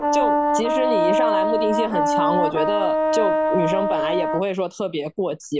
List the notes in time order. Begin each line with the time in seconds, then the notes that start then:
0.00 D4
0.63 D#4
1.90 D4
2.54 D#4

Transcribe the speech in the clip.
就即使你一上来目的性很强，我觉得就女生本来也不会说特别过激。